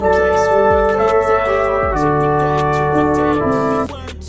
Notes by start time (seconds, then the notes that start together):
0.00 F#3 A4 D5 A5
0.49 G3
0.97 A3 C#5 E5
1.46 G4
1.91 D3 F#4 D5
1.99 A4
2.92 D4
3.39 C4 E4